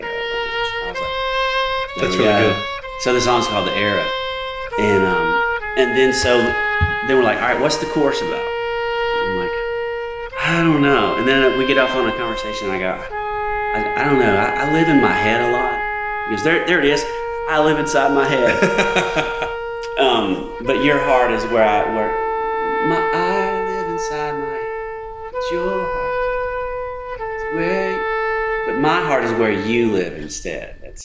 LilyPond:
\new Staff \with { instrumentName = "oboe" } { \time 4/4 \tempo 4 = 64 ais'4 c''4 cis''4 c''4~ | c''4 ais'4 gis'2 | ais'2. c''4~ | c''2 gis'2~ |
gis'2 ais'2~ | ais'2 b'4 a'4~ | a'2. b'4~ | b'4 a'2. | }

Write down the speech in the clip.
arrow lands. I was like, That's really go. good. So the song's called the arrow, and um, and then so then we're like, all right, what's the course about? I'm like, I don't know. And then we get off on a conversation. I go, I, I don't know. I, I live in my head a lot. He goes, there, there it is. I live inside my head. um, but your heart is where I where my I live inside my head. But your heart is where. But my heart is where you live instead. That's